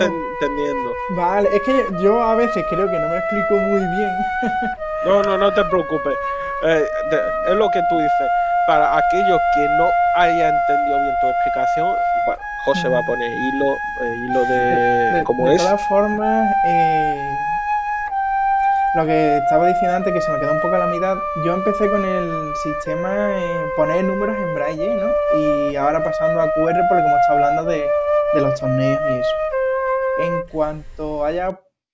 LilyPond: \new Staff \with { instrumentName = "flute" } { \time 4/4 \tempo 4 = 63 b'4. cis''8 dis''4 e''4 | fis''4 dis''4 cis''4 dis''4 | f''1~ | f''4 gis''2 g''4 |
gis''4 g''4 gis''4 g''4 | f''4 dis''4 d''2 | c''2 d''4 dis''4 | f''4 d''4 dis''4 c''4 | }